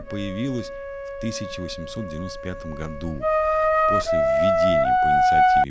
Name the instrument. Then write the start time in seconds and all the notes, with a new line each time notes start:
flute
0.00 C#5
3.20 D#5
4.05 E5
4.84 F#5